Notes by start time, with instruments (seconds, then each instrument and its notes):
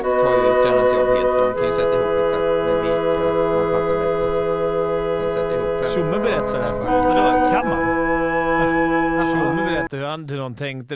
0.00 bassoon B3, clarinet F#4, oboe B4, flute D#5
1.53 bassoon E3, clarinet G#4, flute E5
6.10 bassoon G#3
6.83 bassoon B3, clarinet D#4, flute F#5
7.59 bassoon E3, clarinet E4, flute G#5